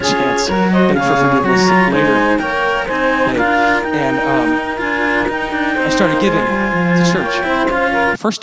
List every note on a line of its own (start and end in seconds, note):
0.00 0.48 C#4
0.00 0.46 F4
0.00 0.47 G#4
0.00 0.69 C#5
0.47 0.95 F#3
0.47 0.96 F#4
0.47 0.71 A#4
0.72 0.96 C5
0.72 0.93 D#5
0.93 1.42 C#3
0.93 1.44 G#4
0.93 1.92 C#5
0.93 1.41 F5
1.42 1.90 F#3
1.42 1.68 F#4
1.42 1.92 A#5
1.68 1.91 F4
1.91 2.39 G#3
1.91 2.38 D#4
1.91 2.39 C5
1.91 2.38 G#5
2.38 2.88 A#3
2.38 2.86 A#4
2.38 2.85 C#5
2.38 2.86 G5
2.85 3.36 D#4
2.85 3.33 C5
2.85 3.35 G#5
2.91 3.35 C4
3.35 3.83 D4
3.35 3.83 F4
3.35 5.75 A#4
3.35 3.82 F5
3.82 4.77 D#4
3.82 4.80 D#4
3.82 4.78 G5
4.77 5.29 D4
4.77 5.25 F4
4.77 5.27 G#5
5.28 6.24 D#4
5.28 5.51 D#4
5.28 6.24 G5
5.51 5.75 D4
5.75 6.01 C4
5.75 7.19 C5
6.01 6.22 A#3
6.22 6.46 G#3
6.22 7.43 F4
6.22 7.20 G#5
6.48 6.72 G3
6.73 7.18 F3
7.18 7.42 A#3
7.18 7.46 C#5
7.18 7.67 G5
7.43 7.67 C4
7.43 7.67 E4
7.43 7.91 C5
7.67 8.15 C#4
7.67 8.16 F4
7.67 8.16 F5
7.91 8.15 A#4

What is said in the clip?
chance, beg for forgiveness later, babe. And um, I started giving to church, first